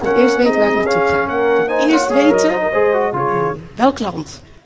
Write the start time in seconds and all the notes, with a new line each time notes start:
0.00 A#3 C#4 A#4 F#5
0.41 C4 D#4 G#4 D#5
0.83 C#4 F5
1.27 A#3 A#4 F#5
1.67 D#4 C5 G#5
1.89 F4 C#5 F#5
2.07 G#3 G#4 F5
2.28 F#3 A#4 D#5
2.50 D#4 C5
2.62 A#4
2.71 G#3 G#4 C5
2.93 F#4
3.13 C#3 F4 G#4 C#5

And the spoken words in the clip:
wil eerst weten waar ik naartoe ga. Ik wil eerst weten uh, welk land.